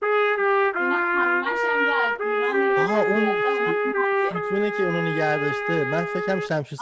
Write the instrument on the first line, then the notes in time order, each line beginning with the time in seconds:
trumpet
0.02 G#4
0.37 G4
0.74 F4
1.45 A#4
2.19 G#4
2.53 G4
2.87 G#4
3.94 G4
4.34 G#4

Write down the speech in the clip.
اینا همش هم یا از ایران آها اون ستونه که اونو نگه داشته. من فکرم شمشیر